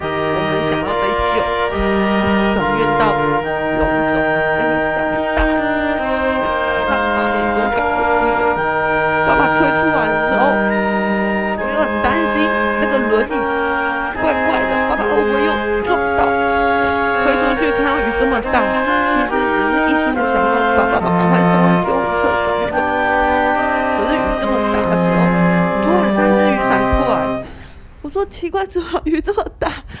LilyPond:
<<
  \new Staff \with { instrumentName = "clarinet" } { \time 4/4 \tempo 4 = 70 dis''4 d''4 dis''4 f''4 | g''1 | f''2 g''2~ | g''8 ais''4 gis''2 g''8~ |
g''8 gis''2 f''4.~ | f''8 g''4 gis''4 g''4 f''8~ | f''8 dis''4 d''4 g''4 dis''8~ | dis''4. d''4. dis''4 | }
  \new Staff \with { instrumentName = "oboe" } { \time 4/4 ais'1~ | ais'2. c''4~ | c''4 ais'2.~ | ais'4. c''2 ais'8~ |
ais'8 gis'4 c''4 cis''4.~ | cis''4. c''4 ais'4 c''8~ | c''8 a'4 ais'4 g'4.~ | g'8 c''8 gis'4. g'4. | }
  \new Staff \with { instrumentName = "trombone" } { \time 4/4 g'4 f'4 g'4 f'4 | dis'1~ | dis'4 d'4 dis'2~ | dis'2.~ dis'8 cis'8~ |
cis'8 dis'4 gis'2~ gis'8~ | gis'8 ais'4 dis'8 f'8 g'8 dis'8 c'8~ | c'8 f'2 d'4.~ | d'8 c'2 b8 c'4 | }
  \new Staff \with { instrumentName = "cello" } { \time 4/4 dis4 ais4 g4 d4 | dis2 dis'8 d'8 c'8 ais8 | gis4 ais4 dis2 | g4. gis2 ais8~ |
ais8 c'4 gis4 cis'4. | c'8 ais4 c'8 d'8 dis'4 a8~ | a8 f4 ais4 b4 c'8~ | c'8 gis8 f4 g4 c4 | }
>>